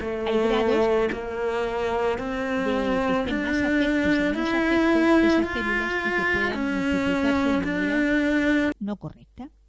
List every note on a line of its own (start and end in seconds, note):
0.00 1.09 A3
1.12 2.18 A#3
2.18 3.27 C4
3.28 4.34 D4
4.34 5.42 E4
5.42 6.52 F4
6.53 7.62 C#4
7.63 8.72 D4